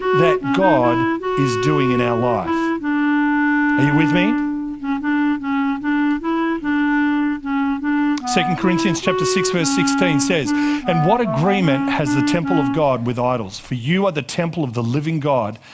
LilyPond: \new Staff \with { instrumentName = "clarinet" } { \time 4/4 \tempo 4 = 150 fis'4 cis'8 dis'8 e'4 fis'4~ | fis'2 e'4 d'4~ | d'1 | cis'8 d'4 cis'4 d'4 e'8~ |
e'8 d'2 cis'4 d'8~ | d'8 b4 e'4 fis'4. | cis'2 d'4 b4 | a8 b8 cis'4 d'4 cis'4 | }